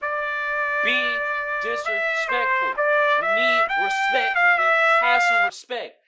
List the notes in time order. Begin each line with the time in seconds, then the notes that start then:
0.01 D5
1.84 E5
2.28 C5
2.76 D5
3.21 E5
3.68 G5
4.35 F5
4.58 E5
5.03 F5